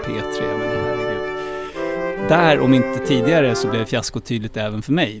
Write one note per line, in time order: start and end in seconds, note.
0.00 1.74 D3
0.00 1.73 F#4
0.00 1.73 A4
0.00 1.70 D5
1.73 1.95 E3
1.73 2.16 E4
1.73 3.22 G4
1.73 2.15 C5
1.95 2.16 F3
2.16 2.37 G3
2.16 2.59 D4
2.16 2.58 B4
2.37 2.58 F3
2.58 2.80 E3
2.58 3.87 C4
2.58 3.00 C5
2.80 3.01 C3
3.02 3.45 F3
3.02 3.44 A4
3.22 3.65 F4
3.44 3.88 C3
3.44 3.86 G4
3.67 3.88 E4